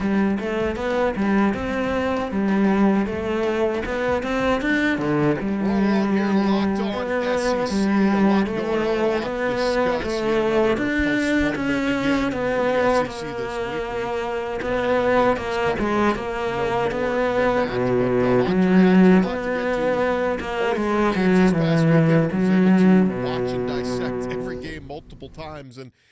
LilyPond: \new Staff \with { instrumentName = "cello" } { \time 4/4 \tempo 4 = 78 g8 a8 b8 g8 c'4 g4 | a4 b8 c'8 d'8 d8 g4~ | g4 b4 g4 a4 | b4 a4 d'4 cis'4 |
b4 ais2 b4 | ais8 gis8 ais4 b4 b,4 | fis4 b4. ais8 gis8 fis8 | e4 fis4 b,2 | }